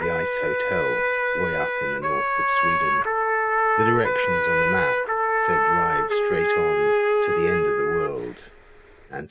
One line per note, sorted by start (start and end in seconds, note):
0.00 2.02 B4
2.02 3.03 C#5
3.05 4.04 A4
4.04 5.05 B4
5.08 6.09 A4
6.09 8.13 G#4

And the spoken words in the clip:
the Ice Hotel, way up in the north of Sweden. The directions on the map said drive straight on to the end of the world and